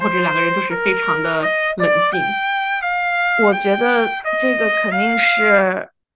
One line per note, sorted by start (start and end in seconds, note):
0.00 0.69 C5
0.69 1.40 A#4
1.40 1.76 D#5
1.79 2.12 D5
2.12 2.81 G5
2.81 3.52 F5
3.52 4.23 G5
4.24 4.91 D#5
4.91 5.61 F5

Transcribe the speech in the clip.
或者两个人就是非常的冷静？我觉得这个肯定是